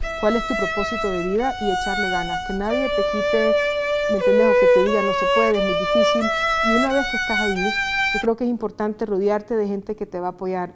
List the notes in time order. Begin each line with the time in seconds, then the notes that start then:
0.02 E5
1.39 F#5
2.69 D5
4.20 B4
4.86 C#5
5.53 D5
6.21 E5
6.89 F#5
7.55 G5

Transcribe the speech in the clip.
cuál es tu propósito de vida y echarle ganas, que nadie te quite, ¿me entendés? O que te diga no se puede, es muy difícil y una vez que estás ahí, yo creo que es importante rodearte de gente que te va a apoyar.